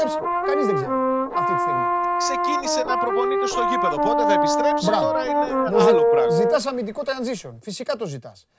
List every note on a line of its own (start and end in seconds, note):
0.00 0.22 D#4
0.23 0.43 F4
0.43 0.85 G4
0.85 1.29 C4
1.34 2.63 F4
2.63 2.85 D#4
2.87 3.08 F4
3.08 3.52 G4
3.53 3.95 F4
3.95 4.82 D4
4.82 5.25 D#4
5.25 5.47 D4
5.48 5.70 C4
5.70 6.58 A#3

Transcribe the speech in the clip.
επιστρέψει; Κανείς δεν ξέρει αυτή τη στιγμή. Ξεκίνησε να προπονείται στο γήπεδο. Πότε θα επιστρέψει, Μπράβο. τώρα είναι Μου ζη- άλλο πράγμα. Ζητάς αμυντικό transition. Φυσικά το ζητάς.